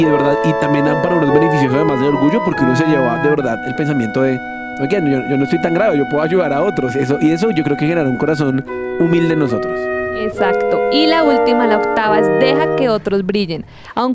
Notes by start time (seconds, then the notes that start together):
0.00 A3 E4 C#5 A5
0.84 B3
1.27 A3 F#4
1.66 G#3 G#4 B4 B5
2.10 F#3 D#4
2.51 E3 E4 G#5
3.36 B3 D#4 F#5
8.66 F#4 B4
9.48 D#5
10.34 G#3 B4 F5
11.18 A#3 D4 A#4
11.60 G#4
12.01 D#3 A#3 G4 D#5